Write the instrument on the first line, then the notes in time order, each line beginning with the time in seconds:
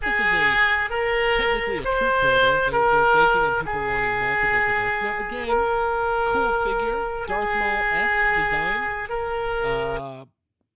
oboe
0.02 G#4
0.90 A#4
1.84 C5
2.72 A#4
3.65 G#4
5.47 A#4
7.27 G#4
9.09 A#4